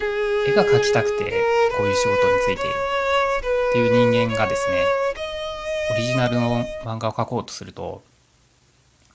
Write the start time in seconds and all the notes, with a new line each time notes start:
0.00 G#4
1.30 A#4
1.69 B4
2.56 C#5
3.42 B4
4.29 C#5
5.15 D#5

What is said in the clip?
絵が描きたくてこういう仕事に就いているっていう人間がですねオリジナルの漫画を描こうとすると